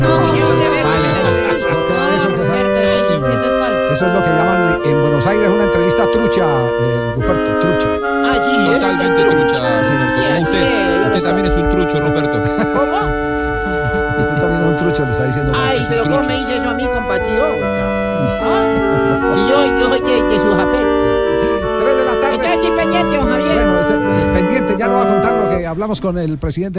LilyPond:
<<
  \new Staff \with { instrumentName = "clarinet" } { \time 4/4 \tempo 4 = 75 c''2. d''4 | dis''4 f''4 d''2~ | d''4 dis''4 f''4 g''4 | a''4 g''4 fis''2~ |
fis''1~ | fis''2 e''2 | fis''4 d''2. | cis''4 d''4 b'4 e''4 | }
  \new Staff \with { instrumentName = "clarinet" } { \time 4/4 g'4 a'8 b'8 c''4 b'4 | c''2 ais'2~ | ais'4 gis'2 ais'4 | c''4 ais'8 a'2~ a'8~ |
a'1~ | a'4 b'2 a'8 g'8 | fis'2 g'4 a'4~ | a'2. g'4 | }
  \new Staff \with { instrumentName = "clarinet" } { \time 4/4 e'4. f'8 g'2~ | g'4 f'2.~ | f'4 dis'4 cis'2 | dis'4 e'4 d'2~ |
d'1~ | d'2. cis'4~ | cis'4 d'4. e'8 fis'4 | e'4 d'2 b4 | }
  \new Staff \with { instrumentName = "bassoon" } { \time 4/4 c'8 b8 a4 e8 f8 g4 | c'4 a4 ais2~ | ais4 c'4 cis'4 ais4 | c'4 cis'4 d'2~ |
d'4 d2. | d'8 cis'8 b8 a8 g4 a4 | ais4 b4 ais4 a4~ | a8 g8 fis8 d8 g8 fis8 g8 e8 | }
>>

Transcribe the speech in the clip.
No, no, eso no es- yo no eso, Roberto, es, eso es falso. eso es lo que llaman en Buenos Aires una entrevista trucha, eh, Ruperto, trucha. Ah, sí, Totalmente trucha. Ruperto. Sí, como usted. usted también es un trucho, Ruperto. ¿Cómo? Usted también es un trucho, le está diciendo. Ay, pero ¿cómo me dice eso a mí, compatriota? ¿Ah? Si yo, yo soy de, de sus afectos. Tres de la tarde. Entonces estoy pendiente, don Javier. Bueno, este, eh, pendiente, ya lo va a contar lo que hablamos con el presidente